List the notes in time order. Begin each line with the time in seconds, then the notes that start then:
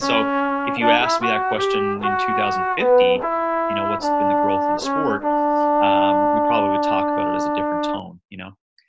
0.00 C#4
0.80 D4
1.01 E4
1.21 F#4
1.58 G4
2.02 F#4
2.79 B3
3.22 E4
4.01 D4
4.81 C#4
5.21 D4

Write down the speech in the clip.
So if you asked me that question in 2050, you know, what's been the growth of the sport? Um, we probably would talk about it as a different tone, you know.